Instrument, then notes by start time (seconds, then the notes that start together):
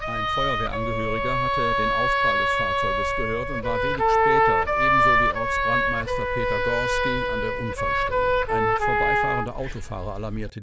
oboe
0.00 D#5
0.71 C#5
3.63 B4
3.98 A4
4.66 D5
5.34 C#5
6.06 B4
7.76 C#5
8.10 B4
8.47 A4
8.79 G#4